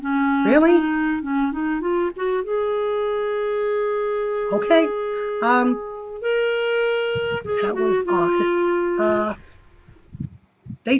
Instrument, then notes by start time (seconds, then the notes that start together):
clarinet
0.00 C#4
0.63 D#4
1.22 C#4
1.52 D#4
1.80 F4
2.16 F#4
2.43 G#4
6.21 A#4
7.44 G#4
7.73 F#4
8.04 F4